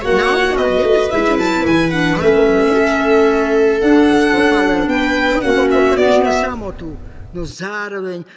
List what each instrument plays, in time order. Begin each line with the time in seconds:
0.00 tuba A#3, clarinet F#4, viola C#5, violin F#5
0.57 tuba B3, viola B4, violin D#5
0.82 tuba A3
1.09 tuba G#3, clarinet E4, violin E5
1.37 tuba F#3, violin A5
1.65 tuba E3, violin G#5
1.90 clarinet D4, violin F#5
2.20 tuba A3, clarinet C#4, violin E5
2.73 viola A4
3.80 clarinet D4, tuba D4, violin F#5
4.34 tuba C#4
4.87 tuba B3, viola B4, violin G5
5.40 tuba A#3, clarinet C#4, viola F#4, violin F#5
5.70 violin E5
5.95 clarinet B3, tuba B3, violin D5
6.25 violin E5